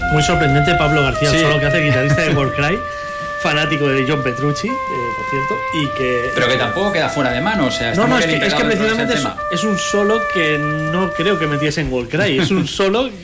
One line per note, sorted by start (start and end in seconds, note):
0.00 1.13 F5
1.13 2.30 D#5
2.33 4.67 D5
4.67 5.82 C5
5.82 7.00 D5
7.05 9.36 E5
9.36 11.71 D5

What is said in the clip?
muy sorprendente Pablo García, Sí. solo que hace guitarrista de Warcry, fanático de John Petrucci, eh, por cierto, y que... Pero que tampoco queda fuera de mano, o sea, No, no, es que, es que precisamente es, es un solo que no creo que metiese en Warcry. Es un solo.